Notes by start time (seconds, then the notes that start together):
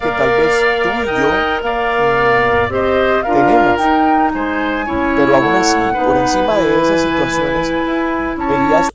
0.00 A#3 A#4 D5 F5
1.05 D#4 D#5 G5
1.62 A#3 D5 F5
2.68 C4 G4 C5 D#5
3.22 D4 F4 A#4 F5
3.77 D#4 G5
4.33 G#3 C5 G#5
4.85 C#4 E4 C#5
5.39 A3 F#5
5.93 B3 D#4 B4
6.47 E3 E4 G#5
7.85 E4
8.36 C#4 C#5 A5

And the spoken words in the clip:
que tal vez tú y yo mmm, tenemos. Pero aún así, por encima de esas situaciones, Elías